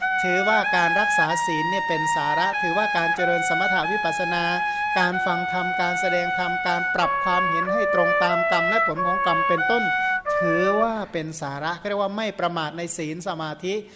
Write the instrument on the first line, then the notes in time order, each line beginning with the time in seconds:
trumpet
0.00 F#5
0.63 G#5
1.28 A#5
2.52 G#5
3.17 F#5
3.82 G#5
5.11 F#5
7.00 C#5
7.65 D5
8.28 E5
8.96 C#5
9.57 F#5
10.25 D5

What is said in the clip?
ถือว่าการรักษาศีลเนี่ยเป็นสาระ ถือว่าการเจริญสมถาวิปัสนาการฟังธรรม การแสดงธรรม การปรับความเห็นให้ตรงตามกรรมและผลของกรรมเป็นต้นถือว่าเป็นสาระเรียกว่าไม่ประมาทในศีลสมาธิ